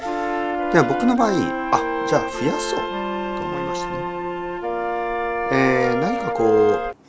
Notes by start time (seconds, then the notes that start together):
0.00 D4 F4 A4 F5
0.58 B4
1.15 C4 E4 C5 G5
1.72 A#3
2.31 A3 F4 A5
2.89 G3
3.46 F3
4.60 A#3 D5 F5
5.76 A#4
6.35 G#4 C5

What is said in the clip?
で僕の場合あじゃあ増やそうと思いましたね。えー、何かこ